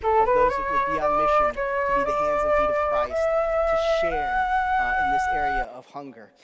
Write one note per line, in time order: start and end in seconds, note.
0.03 0.25 A4
0.25 0.49 B4
0.49 1.00 C#5
1.00 1.52 D5
1.55 2.04 C#5
2.04 3.07 D5
3.09 4.10 E5
4.10 5.64 F#5